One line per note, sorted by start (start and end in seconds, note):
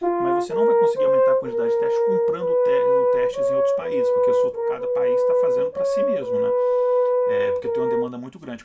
0.01 0.49 F4
0.49 0.95 A#4
0.95 1.43 C5
1.44 2.38 A#4
2.38 3.33 B4
3.33 3.81 C#5
3.81 4.53 B4
4.54 4.77 A#4
4.78 5.73 B4
5.73 6.20 C#5
6.21 7.63 B4
7.63 8.08 A#4